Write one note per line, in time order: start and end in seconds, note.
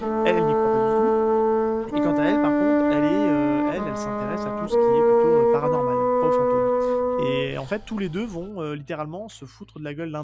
0.00 1.87 A3
1.90 3.75 D4
3.75 4.68 G#3
4.69 5.60 A#3
5.60 7.47 B3